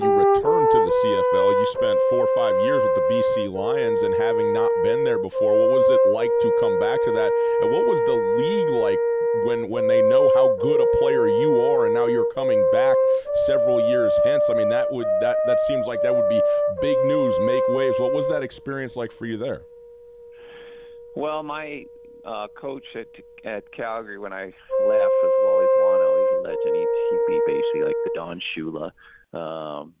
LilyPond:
\new Staff \with { instrumentName = "horn" } { \time 4/4 \tempo 4 = 68 g'8 a'8 b'4 c''2 | ais'2 c''4 ais'4~ | ais'2. c''4 | ais'2 c''4 d''4~ |
d''4 dis''4 d''4 c''4~ | c''4 ais'2.~ | ais'1 | c''2 ais'2 | }